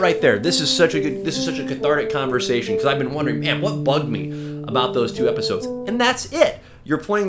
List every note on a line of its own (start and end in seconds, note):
0.00 0.20 A3
0.20 0.42 B3
0.44 0.89 C4
0.91 1.33 G3
1.33 1.78 C4
1.79 2.23 A3
2.23 2.66 G3
2.66 3.11 A3
3.16 4.70 D3
4.70 5.15 G3
5.16 5.60 A3
5.60 6.05 B3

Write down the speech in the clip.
right there this is such a good this is such a cathartic conversation because i've been wondering man what bugged me about those two episodes and that's it you're playing